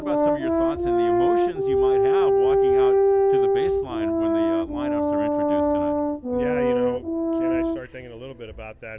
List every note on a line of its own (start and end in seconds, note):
0.00 0.39 D4
0.39 0.74 E4
0.74 1.52 F4
1.54 3.88 G4
3.89 4.67 E4
4.68 6.22 D4
6.22 7.00 B3
7.02 7.80 E4